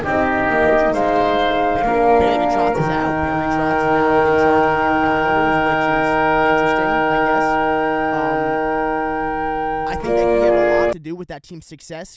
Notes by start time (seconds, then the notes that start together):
0.00 C4 D#4 G4 D#5
0.49 A#3
0.93 G#3 C5 F5
1.83 A#3 D4 A#4
2.76 D#3 D#4 G5
10.02 A#3 F4 D5
10.48 G#4